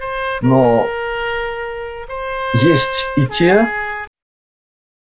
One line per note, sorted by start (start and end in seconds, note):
0.00 0.41 C5
0.42 2.06 A#4
2.08 3.29 C5
3.29 4.07 G#4